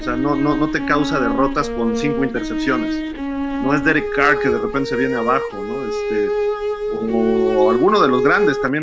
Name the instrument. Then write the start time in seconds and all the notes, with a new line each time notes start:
viola
0.00 D#4
0.76 C#4
1.57 A#3
2.35 D#4
3.16 C#4
3.96 G#4
4.73 A#4
5.50 G#4
7.08 F#4
7.89 G#4